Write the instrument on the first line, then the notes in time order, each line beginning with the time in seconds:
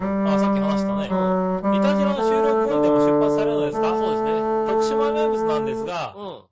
bassoon
0.00 G3
1.09 F#3
1.62 G3
2.16 A3
2.68 D3
3.72 A3